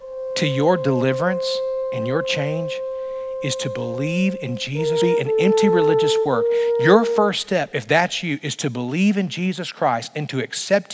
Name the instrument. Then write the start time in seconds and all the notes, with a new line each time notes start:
horn
0.00 C5
4.74 A#4
5.24 A4
6.30 A#4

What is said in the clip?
to your deliverance and your change is to believe in Jesus, Be an empty religious work. Your first step, if that's you, is to believe in Jesus Christ and to accept